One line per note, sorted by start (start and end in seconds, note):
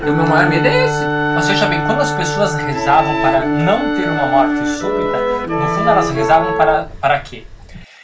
0.00 2.73 D3
0.00 2.72 D4
0.00 4.77 A4
0.00 2.73 F#5
2.72 3.41 C#4
2.72 3.40 E4
2.72 3.41 A5
3.41 4.77 D4
3.41 5.13 D4
3.41 4.77 F#5
4.79 5.43 G#3
4.79 5.47 B4
4.79 5.47 E5
5.14 5.48 B3
5.43 6.12 E3
5.43 6.84 E4
5.43 5.80 A4
5.43 6.13 D5
5.80 6.14 G#4
6.13 6.82 A3
6.13 6.83 A4
6.13 6.81 C#5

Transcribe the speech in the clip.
E o meu maior medo é esse. Mas veja bem, quando as pessoas rezavam para não ter uma morte súbita, no fundo elas rezavam para, para quê?